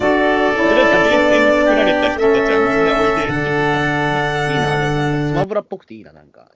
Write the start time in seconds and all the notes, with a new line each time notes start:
0.00 D4 F#4 A4 D5
0.54 C#4 E4
1.08 B3 D4
1.65 G4
2.15 A3 C#4 A4 E5
3.27 D3 D4 F#5